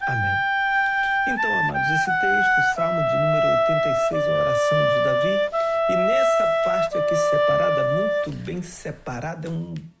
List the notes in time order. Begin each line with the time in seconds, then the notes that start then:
0.00 G5
1.36 A5
1.73 G5
2.06 F#5
2.75 E5
4.11 D5
5.51 E5
6.90 D5